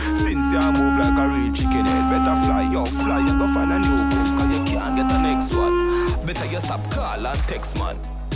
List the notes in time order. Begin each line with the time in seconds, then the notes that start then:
0.00 D#4
0.30 C#4
1.59 C4
2.90 C#4
4.84 C4
5.49 F4